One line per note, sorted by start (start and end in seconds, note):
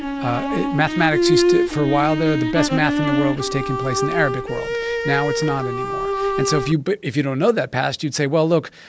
0.00 0.84 C#4
0.86 1.11 D#4
1.11 1.67 F4
1.70 2.54 D#4
2.54 2.68 D4
2.68 2.79 C4
2.79 3.35 D4
3.38 4.47 G4
4.47 5.58 A#4
5.58 6.70 G4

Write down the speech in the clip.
uh, it- mathematics used to, for a while there, the best math in the world was taking place in the Arabic world. Now it's not anymore. And so if you if you don't know that past, you'd say, well, look,